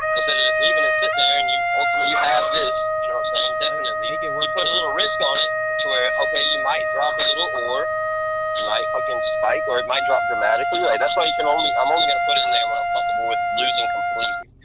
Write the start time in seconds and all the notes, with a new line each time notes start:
0.00 D#5
1.13 F5
2.26 D#5
9.94 F5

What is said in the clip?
Instead of just leaving it sit there and you ultimately you have this, you know what I'm saying? Definitely. Make it work. you put a little risk on it to where okay, you might drop a little or you might fucking spike or it might drop dramatically. Like that's why you can only I'm only gonna put it in there when I'm comfortable with losing completely.